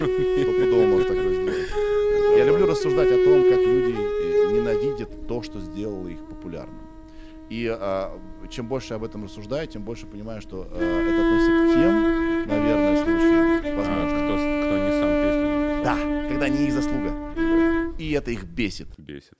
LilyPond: \new Staff \with { instrumentName = "viola" } { \time 4/4 \tempo 4 = 107 fis'2. gis'4~ | gis'4 fis'2 gis'4~ | gis'4 dis'2.~ | dis'1~ |
dis'2.~ dis'16 e'8.~ | e'2~ e'16 d'4 e'8.~ | e'16 d'2.~ d'8.~ | d'2. e'4 | }